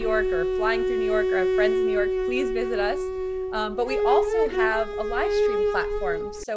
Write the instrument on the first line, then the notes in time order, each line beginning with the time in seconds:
viola
0.00 F#4
3.86 G#4
4.28 A4
4.52 F#4
4.70 G#4